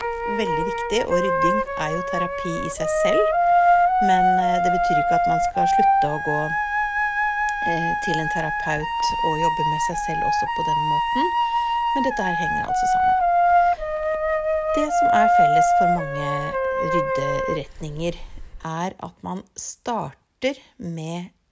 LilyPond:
\new Staff \with { instrumentName = "flute" } { \time 4/4 \tempo 4 = 109 ais'2 c''4 cis''4~ | cis''4 dis''4 f''4 fis''4 | f''2 g''4 gis''4~ | gis''1 |
ais''2 gis''4 ais''4~ | ais''2 gis''4 fis''4 | f''4 dis''2 f''4~ | f''4 cis''4 c''2 | }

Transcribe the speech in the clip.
veldig viktig. Og rydding er jo terapi i seg selv. Men eh, det betyr ikke at man skal slutte å gå eh, til en terapeut og jobbe med seg selv også på den måten. Men dette her henger altså sammen. Det som er felles for mange rydderetninger, er at man starter med